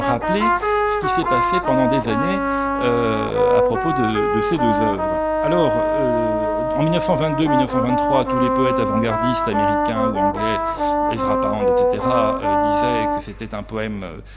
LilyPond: \new Staff \with { instrumentName = "trombone" } { \time 4/4 \tempo 4 = 145 cis'8 dis'8 f'8 gis'4 fis'8 f'4 | dis'4 cis'2. | b4 fis'4 gis'4 d'4 | dis'1~ |
dis'2 d'8 c'8 d'4 | c'2 e'4 d'4 | c'8 d'8 e'4 d'4 c'4 | b4 c'4 d'2 | }